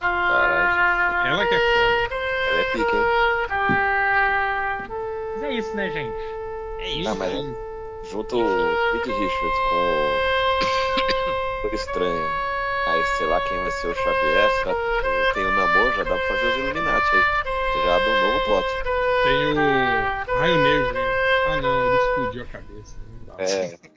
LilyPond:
\new Staff \with { instrumentName = "oboe" } { \time 4/4 \tempo 4 = 86 f'2 ais'4 c''4 | ais'4 g'2 a'4~ | a'1 | ais'4 c''2.~ |
c''4 cis''2. | c''4 ais'8 c''8 d''4 c''4 | d''4 c''2 b'4 | g'4 b'4 c''4 b'4 | }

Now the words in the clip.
Caralho. Ela que é foda. Ela é pica, hein? Mas é isso, né, gente? É isso. Ah, mas é, junto o Reed Richards com o Estranho, aí sei lá quem vai ser o Xavier, será, tem o namoro, já dá pra fazer os Illuminati aí. Você já abre um novo plot. Tem o Raio Negro, hein? Ah não, ele explodiu a cabeça. É,